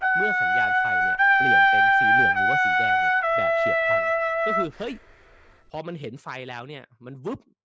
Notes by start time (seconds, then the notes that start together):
0.00 F#5
1.18 G5
2.35 F#5
3.22 E5